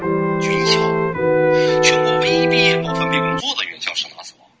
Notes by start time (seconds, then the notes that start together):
0.00 E3 G3 G4 C5
0.60 A3
1.13 D#3 B3 F#4 B4
1.67 A4
2.25 E3 E4 G4
2.86 C4 A4